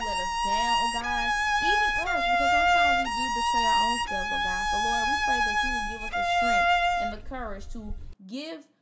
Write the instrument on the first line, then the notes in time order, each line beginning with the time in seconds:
violin
0.00 A#5
1.03 G#5
2.06 F5
3.05 A#5
4.07 G#5
6.12 F5